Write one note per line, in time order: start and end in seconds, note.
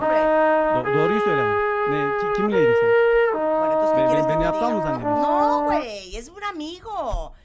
0.00 0.84 D#4
0.84 2.50 G#4
2.51 3.33 A#4
3.33 5.00 D#4
5.00 5.84 D4